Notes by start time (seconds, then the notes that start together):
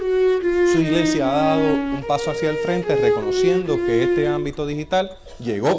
0.00 F#4
0.41 F4
0.80 D#4
1.19 C#4
2.02 A#4
2.83 G#4
3.21 F#4
3.66 F4